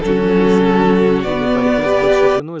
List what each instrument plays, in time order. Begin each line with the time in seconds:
0.00 cello F#3, viola C#4, violin F#4 A4
1.23 cello B3, viola B3, violin D5
1.82 viola G4, violin B4